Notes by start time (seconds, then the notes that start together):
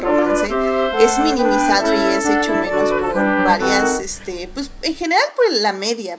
0.00 F4 A4 D5
0.06 D4
0.25 B4
0.47 C4 G4 C5 E5
0.91 A3 A4 F#5
1.35 B3 D4 B4 G5
1.77 C#4 E4 A4 E5
2.22 D4 F#5
2.44 E4 E5
2.64 D3 F#4 D5
2.90 B4
3.02 A4
3.11 G3 D4 G4 B4
3.37 F#3
3.46 G3
3.56 E3 C4 F#4 A4
3.79 D#3